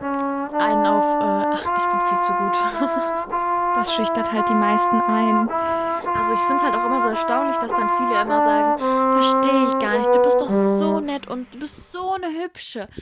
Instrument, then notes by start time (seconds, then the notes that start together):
trombone
0.00 C#4
0.51 D4
1.64 F4
2.72 E4
3.31 F4
3.86 E4
4.36 F4
5.48 E4
6.05 F4
7.12 E4
7.71 F4
8.26 D4
8.79 C4
9.89 B3
10.48 G3